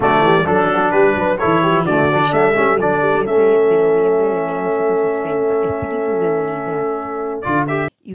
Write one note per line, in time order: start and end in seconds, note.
0.00 0.21 D3
0.00 0.44 A3
0.00 0.23 F#4
0.00 0.46 D5
0.21 0.45 E3
0.21 0.47 G4
0.45 0.93 F#3
0.45 1.38 D4
0.45 0.91 A4
0.45 0.71 A4
0.72 0.91 F#4
0.91 1.15 G3
0.91 1.15 G4
0.91 1.37 B4
1.15 1.39 F#3
1.15 1.39 B4
1.38 1.84 E3
1.38 1.86 E4
1.38 1.62 A4
1.38 1.84 C#5
1.62 1.84 G4
1.84 2.31 D3
1.84 2.12 A3
1.84 2.30 F#4
1.84 2.32 D5
2.12 2.54 D4
2.30 2.55 A3
2.30 7.88 A4
2.30 2.78 E5
2.54 2.80 G3
2.54 2.78 C#4
2.80 3.00 F#3
2.80 3.25 D4
2.80 3.26 D5
3.00 3.24 G3
3.25 7.44 A3
3.25 7.44 C#4
3.25 7.41 E5
7.41 7.88 D3
7.41 7.67 F4
7.41 7.64 D5
7.67 7.88 G4
7.67 7.88 E5